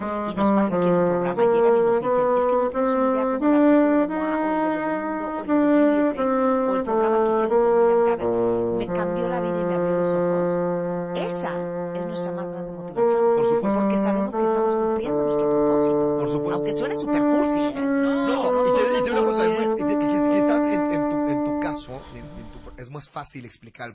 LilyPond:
\new Staff \with { instrumentName = "bassoon" } { \time 4/4 \tempo 4 = 88 gis8 g8 f4 ais4 b4 | c'4 d'4 dis'2 | d'4 c'4 a4 ais4 | ais,4 f2.~ |
f2. ais4 | g4 a4 d2~ | d4 d'4 cis'4 b4 | a4 d'2. | }